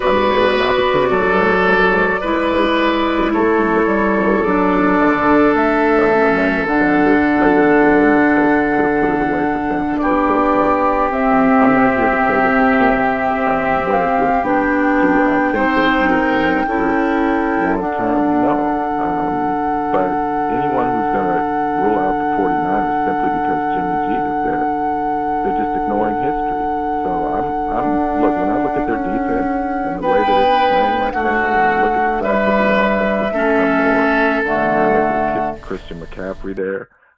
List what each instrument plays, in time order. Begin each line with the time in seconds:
0.00 bassoon B3, clarinet F#4, oboe B4, flute D5
1.10 bassoon F#3, oboe A4
2.20 bassoon G#3, clarinet E4, oboe B4
3.33 bassoon A3, oboe A4, flute C#5
3.86 bassoon G3
4.42 bassoon F#3, clarinet D4, flute D5
5.01 bassoon D3
5.53 bassoon A3, flute E5
6.12 clarinet C#4
6.66 bassoon D3, clarinet D4, flute F#5
9.97 bassoon B3, oboe G4, flute D5
11.10 bassoon C4, clarinet C4, flute E5
12.21 bassoon C3
13.35 bassoon C4
13.91 flute F5
14.43 bassoon B3, clarinet D4, flute G5
15.53 bassoon C4, clarinet D#4, oboe C5
16.09 oboe A#4
16.66 bassoon C#4, clarinet E4, oboe A4
17.78 bassoon D4, clarinet D4, flute F#5
18.90 bassoon D3
27.76 bassoon D4
28.89 bassoon C#4
30.00 bassoon B3, oboe B4, flute G5
31.10 bassoon A3, oboe F#4, flute F#5
32.21 bassoon G3, oboe B4, flute E5
33.31 bassoon A3, clarinet C#4, oboe A4
34.43 bassoon D3, clarinet A3, flute F#5